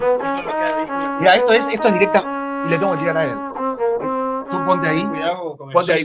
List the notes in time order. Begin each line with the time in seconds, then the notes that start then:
0.00 B3
0.21 C#4
0.48 D#4
0.87 C#4
1.34 B3
1.53 C#4
1.78 D#4
2.21 C#4
3.56 C4
3.77 A#3
4.01 C4
4.45 C#4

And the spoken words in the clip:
Mira, esto es, esto es directa. Y le tengo que tirar a él. Eh, Tú ponte ahí. Cuidado con el Ponte ahí.